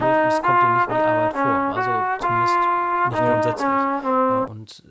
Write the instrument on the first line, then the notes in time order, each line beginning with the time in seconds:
trombone
0.00 D#4
0.43 F4
0.90 D#4
1.34 C#4
1.75 F#4
2.22 F4
3.12 D#4
3.59 C#4
4.03 C4